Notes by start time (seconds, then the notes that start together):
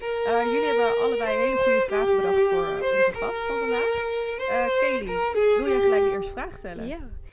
0.00 A#4
1.25 C5
1.89 G4
2.80 C5
3.14 A#4
4.38 C5
5.07 A#4
5.35 G#4
5.65 G4